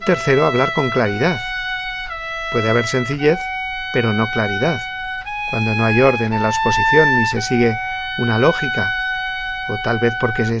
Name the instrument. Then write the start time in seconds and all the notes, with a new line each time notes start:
oboe
0.00 E5
1.04 F#5
2.09 E5
3.18 F#5
5.25 G#5
6.31 A5
7.35 F#5